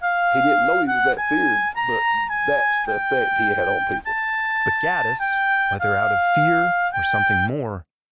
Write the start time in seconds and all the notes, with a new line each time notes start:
0.00 F5
0.86 F#5
1.15 G#5
1.74 A#5
2.28 G#5
2.86 G5
4.04 A5
5.19 G5
5.79 F5
6.92 G5